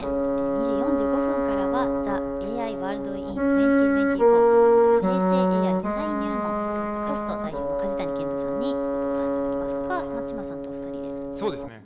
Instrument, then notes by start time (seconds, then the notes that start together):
bassoon
0.00 C#3
3.34 C#4
4.18 A#3
5.01 F#3
5.82 G#3
7.51 C#3